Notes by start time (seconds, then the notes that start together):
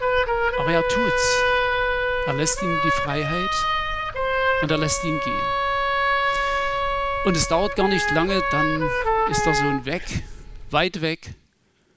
0.00 B4
0.26 A#4
0.51 B4
2.56 C#5
3.08 D#5
4.14 C5
4.68 C#5
7.76 G#4
8.27 C#5
8.79 B4
9.04 A4
9.30 G#4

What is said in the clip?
Aber er tut's. Er lässt ihm die Freiheit und er lässt ihn gehen. Und es dauert gar nicht lange, dann ist der Sohn weg, weit weg.